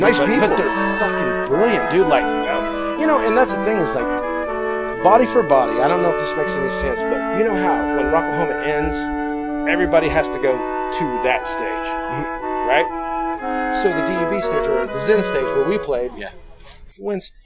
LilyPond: <<
  \new Staff \with { instrumentName = "flute" } { \time 4/4 \tempo 4 = 121 b'4 cis''4 dis''4 e''4 | fis''4 e''8 d''8 cis''4 b'8 cis''8 | d''2 cis''4 d''4~ | d''2 e''4 fis''4~ |
fis''1~ | fis''4 a''2 gis''4~ | gis''4 a''4 gis''4 fis''4 | e''2 dis''4 cis''4 | }
  \new Staff \with { instrumentName = "oboe" } { \time 4/4 fis'8 gis'8 a'2 gis'4 | b'2 a'4 g'4 | fis'8 gis'8 a'2.~ | a'1~ |
a'1 | b'1~ | b'2. gis'4~ | gis'4 cis''8 ais'8 b'2 | }
  \new Staff \with { instrumentName = "clarinet" } { \time 4/4 d'4 e'4 fis'4 b4 | d'4 e'2. | d'8 e'8 fis'4 e'4 fis'4~ | fis'2 cis'4 d'4~ |
d'1 | fis'2. e'4~ | e'4 fis'4 e'4 dis'4 | e'4 fis'4 gis'2 | }
  \new Staff \with { instrumentName = "bassoon" } { \time 4/4 b4 a8 g8 fis4 e4 | b8 a8 gis4 a4 g8 a8 | b4 a4 a,4 d4~ | d4 fis4 a4 d4~ |
d2. d'4~ | d'4 dis'2 e'4~ | e'4 dis'4 e'4 c'4 | cis'8 b8 ais4 gis8 fis8 e4 | }
>>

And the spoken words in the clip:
Nice but, people. but they're fucking brilliant, dude. Like, yeah. you know, and that's the thing is like, body for body. I don't know if this makes any sense, but you know how when Rocklahoma ends, everybody has to go to that stage, mm-hmm. right? So the DUB stage or the Zen stage where we played, Yeah. when